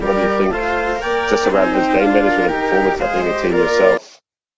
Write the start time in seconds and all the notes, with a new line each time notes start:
0.00 G3 G4 A#4 D5
0.48 A3 F4 C5 F5
0.95 A#4 G5
1.02 A#3 D5
1.50 C4 D#4 C5 G#5
1.74 G5
1.99 D4 F4 F5
2.27 A#4
2.48 D#4 G4 G5
2.98 G#3 G#4 C5 F5
3.22 G4 D#5
3.50 A#3 F4 A#4 D5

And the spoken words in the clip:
What do you think just around his game management and performance, like being a 10 yourself?